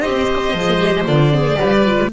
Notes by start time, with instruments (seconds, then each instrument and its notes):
0.00 double bass C4, clarinet G4, oboe C5, violin D#5
0.53 double bass F3, clarinet G#4
0.79 clarinet G4
1.05 double bass D3, clarinet F4, violin D5
1.33 clarinet G#4
1.58 double bass G3, clarinet G4, oboe B4
1.85 clarinet F4